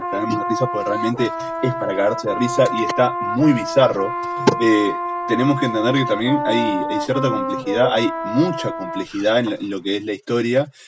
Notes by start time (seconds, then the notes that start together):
0.00 F4
1.17 E4
2.25 F4
3.40 E4
3.96 F4
6.23 D4
7.11 C4
7.64 B3
7.93 E4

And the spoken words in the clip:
nos caemos de risa, pues realmente es para cagarse de risa y está muy bizarro. Eh, tenemos que entender que también hay, hay cierta complejidad, hay mucha complejidad en, la- en lo que es la historia,